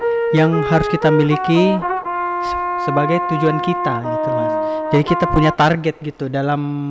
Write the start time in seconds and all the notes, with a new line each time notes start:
0.00 A#4
0.51 G#4
1.01 A#4
1.30 F#4
1.54 D#4
1.81 F4
1.89 F#4
2.04 F4
4.02 D#4
5.06 F4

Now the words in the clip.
yang harus kita miliki se- sebagai tujuan kita gitu Mas. Jadi kita punya target gitu dalam